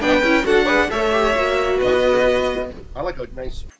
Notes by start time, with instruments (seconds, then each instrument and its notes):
0.00 cello B3, viola D4, violin B4 G5
0.22 cello C#4, viola E4
0.43 cello D4, viola F#4, violin A4 F#5
0.65 viola G#4, violin B4
0.89 cello A3, viola A4, violin C#5 E5
1.11 viola G4
1.35 cello A#3, viola F#4
1.77 cello B3, violin B4 D#5